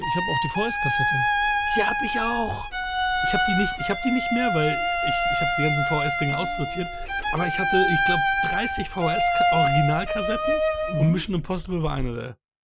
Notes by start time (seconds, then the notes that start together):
0.00 A#5
0.54 G#5
2.71 F#5
3.78 F5
7.08 G5
7.22 G#5
7.36 G5
9.00 F5
10.06 D#5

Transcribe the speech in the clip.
Ich habe auch die VS-Kassette. Die habe ich auch. Ich habe die nicht, ich habe die nicht mehr, weil ich, ich habe die ganzen VHS-Dinge aussortiert. Aber ich hatte, ich glaube, 30 VHS-Originalkassetten und Mhm. Mission Impossible war eine der.